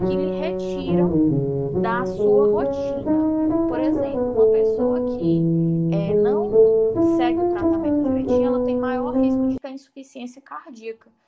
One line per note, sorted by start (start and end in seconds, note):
0.00 0.87 F#3
0.87 1.09 F3
1.09 1.30 D#3
1.30 1.73 C#3
1.74 2.17 F#3
2.17 2.58 G#3
2.58 3.02 C#4
3.06 3.49 D#4
3.50 3.72 E4
3.72 3.94 D#4
3.95 4.14 C#4
4.14 4.34 B3
4.34 4.77 A3
4.78 5.20 B3
5.20 6.07 E3
6.07 6.50 G#3
6.51 6.95 A3
6.95 7.37 E4
7.37 7.58 F4
7.61 7.82 E4
7.82 8.03 D4
8.03 8.25 C4
8.27 9.13 B3
9.13 9.56 C4